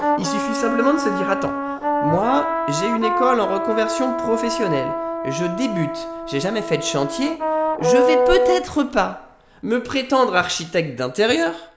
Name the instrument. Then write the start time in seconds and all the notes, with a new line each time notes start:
trombone
0.00 D4
0.23 C#4
1.81 D4
2.21 E4
3.00 F4
3.39 E4
7.39 D#4
7.81 B3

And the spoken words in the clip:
il suffit simplement de se dire, attends, moi j'ai une école en reconversion professionnelle, je débute, j'ai jamais fait de chantier, je vais peut-être pas me prétendre architecte d'intérieur,